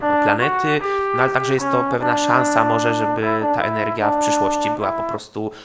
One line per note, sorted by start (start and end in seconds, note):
0.01 0.39 D4
0.39 0.79 F#4
0.80 1.59 G4
1.59 1.99 C#4
2.01 3.21 D4
3.21 3.41 E4
3.41 3.59 D4
3.59 3.99 E4
3.99 4.79 D4
4.79 5.19 E4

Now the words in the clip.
planety, no ale także jest to pewna szansa może, żeby ta energia w przyszłości była po prostu